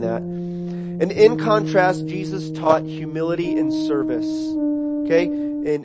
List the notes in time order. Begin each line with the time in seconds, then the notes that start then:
0.00 F3
1.15 D#3
3.43 D#4
4.53 D4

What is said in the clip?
that. And in contrast, Jesus taught humility and service. Okay? In,